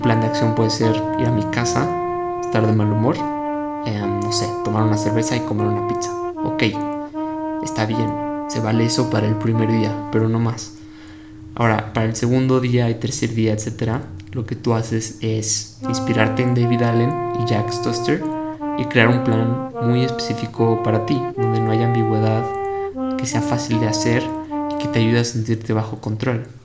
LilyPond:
\new Staff \with { instrumentName = "saxophone" } { \time 4/4 \tempo 4 = 76 d'4 dis'4 f'4. dis'8 | d'4 f'4 dis'4 f'4 | dis'8 d'8 dis'4 d'4 dis'4 | d'4 dis'2.~ |
dis'1 | c'4 f'2 dis'8 d'8 | c'4 ais4 f'4 g'4~ | g'4 c'8 d'8 dis'4 d'4 | }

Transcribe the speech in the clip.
plan de acción puede ser ir a mi casa, estar de mal humor, em, no sé, tomar una cerveza y comer una pizza. Ok, está bien, se vale eso para el primer día, pero no más. Ahora, para el segundo día y tercer día, etcétera, lo que tú haces es inspirarte en David Allen y Jack Stoster y crear un plan muy específico para ti, donde no haya ambigüedad, que sea fácil de hacer y que te ayude a sentirte bajo control,